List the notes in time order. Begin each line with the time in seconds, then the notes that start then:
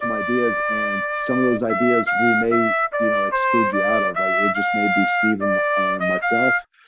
0.00 D5
1.68 E5
2.05 F5
2.50 E5
2.92 D5
3.31 C5
3.72 D5
4.15 E5
4.54 F5
5.40 D5
5.99 D#5
6.21 F5